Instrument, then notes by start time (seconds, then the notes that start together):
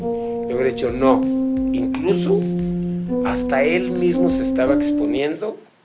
tuba
0.00 A#3
1.02 C4
2.05 F3
3.08 B3
4.13 C4
4.66 D4